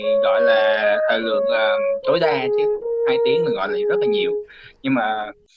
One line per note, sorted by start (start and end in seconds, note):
0.00 0.79 C#5
0.79 1.19 D#5
1.20 2.01 C#5
2.03 2.20 C5
2.20 2.40 A#4
2.40 2.80 G#4
2.81 3.62 A#4
3.65 4.45 G#4